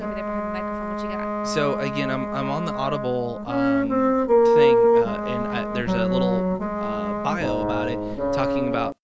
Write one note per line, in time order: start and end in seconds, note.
0.00 3.46 G#3
3.46 3.85 C#4
3.88 4.27 C4
4.27 5.04 A#3
5.04 5.82 G#3
5.86 6.58 F#3
6.58 7.36 G#3
7.40 8.16 G#2
8.16 8.92 C#3